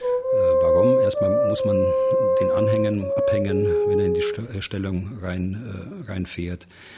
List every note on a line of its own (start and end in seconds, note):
0.00 0.21 B4
0.21 1.14 C5
1.14 1.58 D5
1.58 2.97 C5
2.99 3.45 C#5
3.45 4.38 G#4